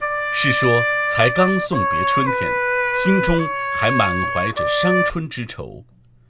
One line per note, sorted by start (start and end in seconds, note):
0.00 1.70 D5
1.71 2.26 C#5
2.26 3.38 B4
3.38 4.51 C#5
4.56 5.10 D5